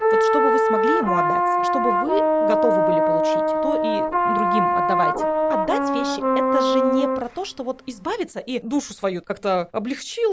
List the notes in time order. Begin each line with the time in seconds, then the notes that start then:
0.00 A4
1.05 F4
2.06 D#4
4.11 F4
5.18 D#4
5.68 C#4
6.19 C4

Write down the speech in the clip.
Вот что бы вы смогли ему отдать, чтобы вы готовы были получить, то и другим отдавайте. Отдать вещи– это же не про то, что вот избавиться и душу свою как-то облегчил